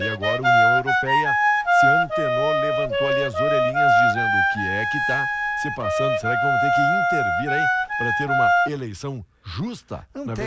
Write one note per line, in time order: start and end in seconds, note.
0.00 0.20 C#5
0.21 0.42 D#5
0.42 0.84 F5
0.85 1.05 F#5
1.05 1.24 A#5
1.24 1.65 G#5
1.65 2.06 F5
2.09 2.89 D#5
2.89 3.31 C#5
3.33 3.73 D#5
3.73 4.14 F5
4.14 4.55 G5
4.55 5.79 G#5
5.80 6.21 D#5
6.22 7.45 F5
7.45 7.86 F#5
7.88 8.27 G#5
8.27 8.68 F5